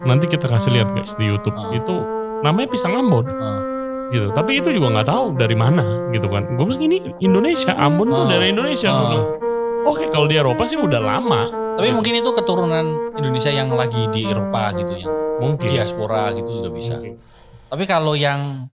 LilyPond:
\new Staff \with { instrumentName = "bassoon" } { \time 4/4 \tempo 4 = 112 f4 g4 gis4 a4~ | a4 b4 c'2 | a8 f8 c'8 c8 f2~ | f4. ais8 c'8 d'8 ais8 dis8 |
f8 g8 dis8 ais4 dis4 dis'8 | d'8 c'8 ais8 a4 ais4.~ | ais8 a4 ais8 a8 g4 f8 | dis4 f4 ais,2 | }